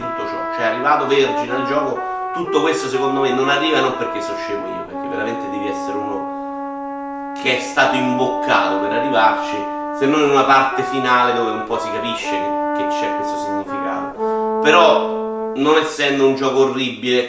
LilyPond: \new Staff \with { instrumentName = "trombone" } { \time 4/4 \tempo 4 = 123 e'2~ e'8 d'8 cis'4 | fis'4 g'4 fis'4 f'4 | e'2 cis'2~ | cis'1 |
d'1~ | d'4 cis'4 fis'2 | e'4 d'2. | cis'4 a2. | }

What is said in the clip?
tutto ciò, cioè arrivato vergine al gioco, tutto questo secondo me non arriva non perché sono scemo io, perché veramente devi essere uno che è stato imboccato per arrivarci, se non in una parte finale dove un po' si capisce che, che c'è questo significato. Però, non essendo un gioco orribile,